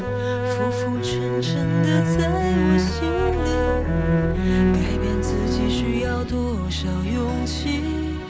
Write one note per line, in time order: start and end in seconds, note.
0.00 0.95 B3
0.95 1.43 B2
1.43 2.40 E3
2.40 2.87 F#3
2.87 3.33 A#3
3.33 3.81 B3
3.86 4.35 E3
4.36 4.84 F#3
4.87 6.32 B2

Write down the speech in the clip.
浮浮沉沉的在我心里。改变自己需要多少勇气？